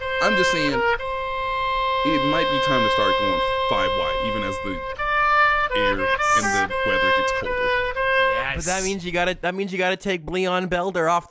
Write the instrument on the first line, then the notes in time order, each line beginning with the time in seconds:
oboe
0.00 C5
0.71 A#4
0.98 C5
4.98 D5
5.70 B4
5.98 C5
6.18 D5
6.42 G4
6.69 C5
7.44 B4
7.95 C5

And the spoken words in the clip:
I'm just saying it might be time to start going five wide, even as the air and the weather gets colder. Yes. But that means you got to that means you got to take Bleon Belder off